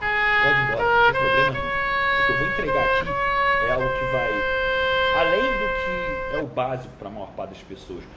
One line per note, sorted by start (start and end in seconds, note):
0.01 0.77 G#4
0.78 1.13 A#4
1.13 1.51 C5
1.53 2.66 C#5
2.66 3.04 C5
3.05 3.78 C#5
3.78 6.43 C5